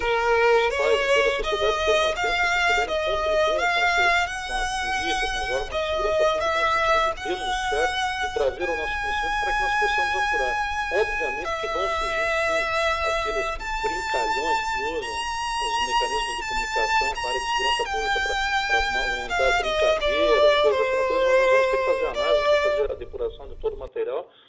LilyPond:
\new Staff \with { instrumentName = "violin" } { \time 4/4 \tempo 4 = 84 ais'4 cis''4 dis''4 f''4 | dis''4 f''4 fis''2 | dis''4 e''4 fis''2 | gis''1 |
e''2. a''4~ | a''4 ais''2 a''4 | ais''4 g''2 f''8 dis''8 | d''4 c''2 d''4 | }